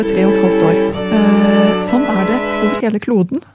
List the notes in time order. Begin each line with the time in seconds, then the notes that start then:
0.00 G3 C#4 E4 A4
0.93 F#3 D4 A4 D5
1.87 G#3 B4 E5